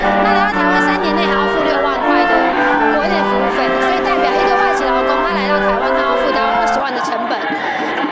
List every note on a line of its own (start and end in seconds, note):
0.00 0.51 G3
0.00 0.51 A#3
0.00 0.50 D4
0.00 0.49 G4
0.49 1.02 F#3
0.49 0.99 D4
0.49 0.99 A4
0.49 1.50 D5
0.99 1.52 G3
0.99 2.00 G4
0.99 2.00 A#4
1.51 2.02 C#3
1.51 2.01 E5
2.00 2.27 D4
2.00 2.28 F4
2.00 2.50 A4
2.00 2.51 F5
2.28 2.54 C4
2.28 2.52 E4
2.51 2.77 B3
2.51 3.02 D4
2.51 2.78 G4
2.51 3.27 G5
2.77 3.01 A3
2.77 3.00 A4
3.00 3.51 G3
3.00 6.32 G4
3.00 3.50 B4
3.30 3.39 E5
3.39 3.51 F5
3.52 4.28 C4
3.52 4.02 C5
3.52 4.04 E5
4.03 4.16 D5
4.03 4.30 F5
4.16 4.27 C5
4.27 4.76 B3
4.27 4.78 D5
4.27 4.79 G5
4.76 5.26 C4
4.76 5.28 C5
4.76 5.30 E5
5.28 5.79 G3
5.28 5.78 B4
5.28 5.79 D5
5.79 6.05 C4
5.79 6.80 C5
5.79 6.30 E5
6.05 6.30 B3
6.30 6.80 A3
6.30 6.80 A4
6.30 6.80 F5